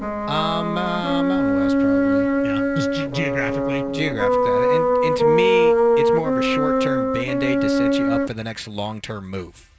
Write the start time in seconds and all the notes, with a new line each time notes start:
0.00 G#3
1.02 C#4
3.10 C#3
4.17 B3
5.18 A#3
6.22 C4
7.25 C#4